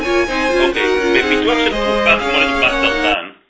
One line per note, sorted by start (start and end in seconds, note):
0.00 0.28 F4
0.00 0.27 C#5
0.00 0.72 G#5
0.07 0.28 A#3
0.27 0.52 C4
0.27 0.49 D#4
0.27 0.73 C5
0.49 0.74 C#4
0.49 0.73 F4
0.72 0.98 D#4
0.72 1.01 F#4
0.72 1.21 A#4
0.72 1.44 F#5
0.98 1.20 C#4
0.98 1.22 F4
1.20 1.44 C4
1.20 1.70 D#4
1.20 1.46 G#4
1.46 1.70 A#3
1.46 1.72 A#4
1.46 1.70 F5
1.70 2.19 G#3
1.70 2.67 G#4
1.70 2.20 C5
1.70 2.18 D#5
2.19 2.68 C#4
2.19 3.14 C#5
2.19 2.67 F5
2.68 3.14 A#3
2.68 2.91 C#4
2.68 3.14 F#5
2.91 3.14 D#4